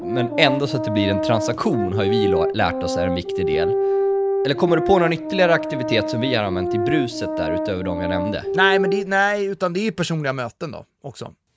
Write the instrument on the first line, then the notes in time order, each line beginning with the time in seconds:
horn
0.00 F4
0.30 D4
0.61 D#4
1.62 F4
1.90 G4
2.58 C4
3.24 G4
4.52 F4
5.13 D#4
6.45 F4
7.09 D#4
7.74 D4
8.42 G4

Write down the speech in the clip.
Men ändå så att det blir en transaktion har ju vi lärt oss är en viktig del. Eller kommer du på någon ytterligare aktivitet som vi har använt i bruset där utöver de jag nämnde? Nej, men det, nej, utan det är personliga möten då också.